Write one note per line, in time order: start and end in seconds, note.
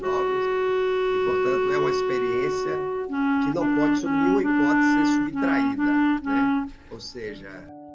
0.00 3.09 F#4
3.09 3.53 C#4
3.57 4.01 D4
4.01 4.41 C#4
4.41 5.30 D4
5.30 5.75 C#4
5.75 6.19 D4
6.21 6.65 C#4